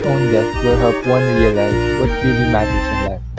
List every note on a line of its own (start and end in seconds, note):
0.00 0.52 D4
0.00 0.53 F4
0.00 0.51 A#4
0.00 1.01 A#5
0.52 1.04 D#4
0.52 1.04 G4
0.52 0.77 D#5
0.77 1.02 C#5
1.01 1.53 F4
1.01 1.55 G#4
1.01 1.54 C5
1.01 1.53 G#5
1.53 2.05 D4
1.53 2.06 F4
1.53 2.57 A#4
1.53 2.06 A#5
2.08 2.59 D#4
2.08 3.08 D#4
2.08 2.58 G5
2.58 3.08 C4
2.58 3.08 C5
2.58 3.08 A5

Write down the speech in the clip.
own death will help one realize what really matters in life